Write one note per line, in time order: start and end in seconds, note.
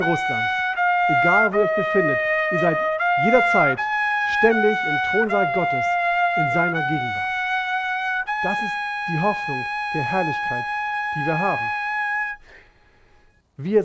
0.00 0.75 F#5
0.76 1.51 F5
1.52 2.99 D#5
2.99 3.74 F5
3.77 4.50 G#5
4.50 5.25 F#5
5.28 6.74 F5
6.74 8.24 F#5
8.26 12.39 G#5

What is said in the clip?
Russland, egal wo ihr euch befindet, ihr seid jederzeit ständig im Thronsaal Gottes in seiner Gegenwart. Das ist die Hoffnung der Herrlichkeit, die wir haben. Wir